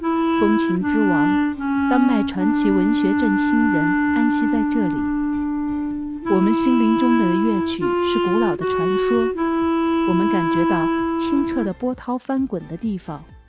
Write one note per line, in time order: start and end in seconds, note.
0.00 0.78 E4
0.79 1.55 D4
1.55 2.33 C#4
2.33 6.23 D4
6.23 7.78 E4
7.78 8.56 F4
8.57 9.34 F#4
9.34 11.68 E4